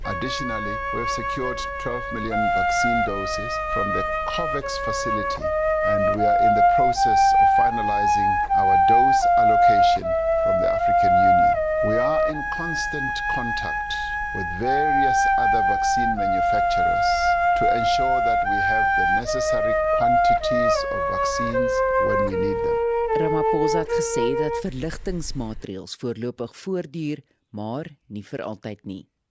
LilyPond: \new Staff \with { instrumentName = "flute" } { \time 4/4 \tempo 4 = 78 cis''2. f''4 | dis''2 cis''4 dis''4 | f''4 g''4 gis''4 g''4 | f''4 e''4 f''4 dis''4 |
gis''2. g''4~ | g''4 f''2. | g''4 dis''4 f''8 dis''8 cis''4 | c''4 ais'4 a'4 ais'4 | }